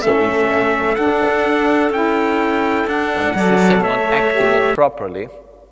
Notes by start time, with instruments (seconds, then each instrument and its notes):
0.00 cello A3, saxophone C#4, clarinet A4, trumpet E5
0.95 saxophone D4, cello D4, trumpet F#5
1.89 cello C#4, saxophone E4, trumpet G5
2.86 cello D4, saxophone D4, trumpet F#5
3.34 cello F#3, saxophone A4, clarinet D5
3.80 cello A3, clarinet C#5, trumpet E5
4.31 saxophone G4